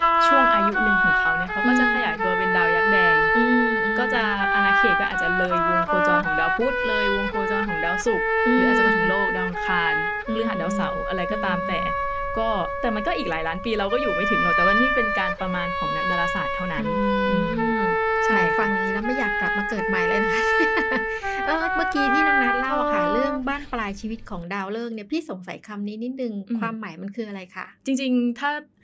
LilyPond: \new Staff \with { instrumentName = "oboe" } { \time 4/4 \tempo 4 = 82 e'4 fis'4 gis'4 a'4~ | a'2 g'4 fis'8 e'8 | d'8 fis'8 b'4 a'8 gis'8 a'4~ | a'4 gis'4 cis''2~ |
cis''2. d''4~ | d''4 cis''2 b'4 | a'2 gis'4 a'4~ | a'4 g'8 fis'8 g'4 d'4 | }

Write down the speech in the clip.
ช่วงอายุหนึ่งของเขาเนี่ยเขาก็จะอืมขยายตัวเป็นดาวยักษ์แดงอืมอืมก็จะอาณาเขตก็อาจจะเลยวงโคจรของดาวพุธเลยวงโคจรของดาวศุกร์หรืออาจจะมาถึงโลกดาวอังคารอืมพฤหัสดาวเสาร์อะไรก็ตามอืมแต่ก็แต่มันก็อีกหลายล้านปีเราก็อยู่ไม่ถึงหรอกแต่ว่านี่เป็นการประมาณของนักดาราศาสตร์เท่านั้นอือืมใช่แหมค่ะฟังอย่างนี้แล้วไม่อยากกลับมาเกิดใหม่เลยนะคะเออเมื่อกี้ที่น้องนัทเล่าอะค่ะ เรื่องบ้านปลายชีวิตของดาวฤกษ์เนี่ยพี่สงสัยคำนี้นิดนึงความหมายมันคืออะไรคะจริง ๆ ถ้า